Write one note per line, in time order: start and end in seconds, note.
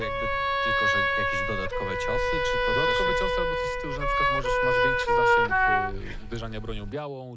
0.00 1.69 C#5
1.71 3.99 B4
3.99 4.42 C#5
4.43 5.06 B4
5.06 5.48 A#4
5.49 5.91 F#4